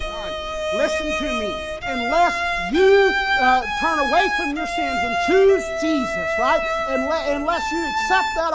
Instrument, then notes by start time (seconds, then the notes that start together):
violin
0.00 D#5
1.81 F5
2.73 G5
3.61 G#5
4.55 F5
5.48 E5
7.50 A5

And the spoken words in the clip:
of times. Listen to me. Unless you uh, turn away from your sins and choose Jesus, right? Unless you accept that